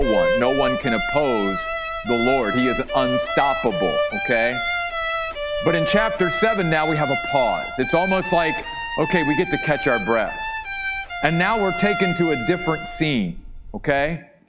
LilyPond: \new Staff \with { instrumentName = "violin" } { \time 4/4 \tempo 4 = 146 c''4 d''4 f''4 e''4~ | e''4 f''4 e''4 d''4 | e''4 d''4 g''4 f''4 | e''4 d''2 e''4 |
f''2. g''4 | a''4 ais''4 a''4 g''4~ | g''4 a''4 g''4 f''4~ | f''1 | }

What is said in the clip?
one. No one can oppose the Lord. He is unstoppable, okay? But in chapter 7, now we have a pause. It's almost like, okay, we get to catch our breath. And now we're taken to a different scene, okay,